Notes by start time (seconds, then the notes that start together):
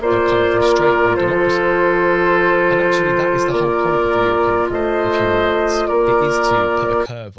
0.00 A#3 F4 C5 D5
0.61 A#4
1.15 F3 A4 C5
3.50 A#3 A#4 D5
4.69 A3 C5 D#5
5.87 A#3 A#4 D5